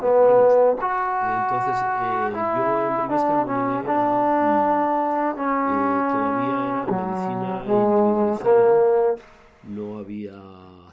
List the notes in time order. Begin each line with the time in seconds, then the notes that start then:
0.00 B3
0.80 F#4
2.33 E4
3.09 D4
3.46 C#4
3.86 D4
5.35 C#4
6.89 F#3
7.64 G#3
8.41 A#3